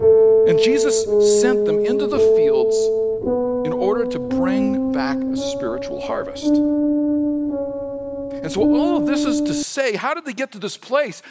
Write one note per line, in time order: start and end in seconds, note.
0.00 1.05 A3
1.05 2.12 G#3
2.14 3.21 A3
3.24 4.29 B3
4.29 5.36 C4
5.36 6.41 C#4
6.41 7.49 D4
7.49 8.56 C#4
8.59 9.63 D4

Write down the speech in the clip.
And Jesus sent them into the fields in order to bring back a spiritual harvest. And so, all of this is to say, how did they get to this place?